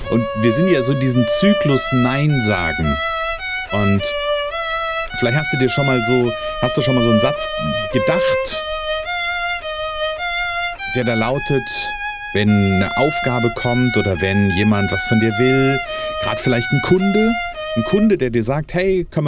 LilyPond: \new Staff \with { instrumentName = "violin" } { \time 4/4 \tempo 4 = 106 cis''2 d''4 e''4 | fis''4 e''4 fis''8 e''8 d''4 | e''4 fis''4 f''4 dis''4 | d''4 dis''4 c''4 dis''4 |
f''4 dis''4 f''4 g''8 fis''8 | gis''2 f''2 | fis''4 gis''4 fis''4 f''4 | dis''4 fis''4 f''4 dis''4 | }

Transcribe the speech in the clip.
und wir sind ja so in diesem Zyklus Nein sagen. Und vielleicht hast du dir schon mal so, hast du schon mal so einen Satz gedacht, der da lautet, wenn eine Aufgabe kommt oder wenn jemand was von dir will, gerade vielleicht ein Kunde, ein Kunde, der dir sagt, hey, können